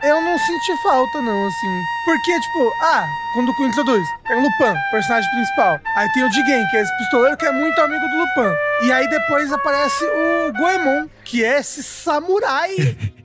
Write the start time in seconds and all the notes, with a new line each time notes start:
0.00 A5
0.51 A#5
4.25 A5
4.74 G5
5.84 A5
6.32 G5
6.82 F#5
7.38 E5
7.90 F#5
8.43 D5
8.92 E5
9.49 C#5
9.99 D5
10.54 F#5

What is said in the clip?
Eu não senti falta, não, assim. Porque, tipo, ah, quando o Queen introduz, tem o Lupin, personagem principal. Aí tem o Jigen, que é esse pistoleiro que é muito amigo do Lupin. E aí depois aparece o Goemon, que é esse samurai